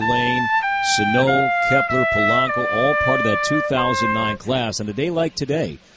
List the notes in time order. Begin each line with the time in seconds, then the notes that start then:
0.00 A5
0.62 G5
1.26 F5
1.88 E5
2.47 D5
3.76 C5